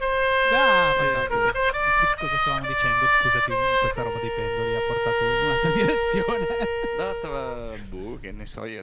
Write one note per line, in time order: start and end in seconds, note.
0.00 1.30 C5
1.30 1.51 A#4
1.54 1.72 C5
1.72 2.16 D5
2.17 2.61 D#5
2.63 3.49 D5
3.49 3.93 C5
3.96 7.57 A#4